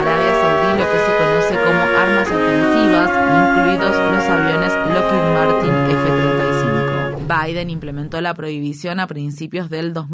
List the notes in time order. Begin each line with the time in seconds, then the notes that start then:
0.00 A#3 G4 C#5 E5
0.76 G#3 G#4 B4 D#5
1.52 A#3 F4 A#4 C#5
2.25 C4 D#4 G#4 D#5
2.61 F#4
2.99 C#4 F4 F5
3.76 F#3 A#4 D#5
4.14 F5
4.34 F#5
4.51 D#5
4.88 G#3 C4 G#4
5.63 C#3 F4 C#5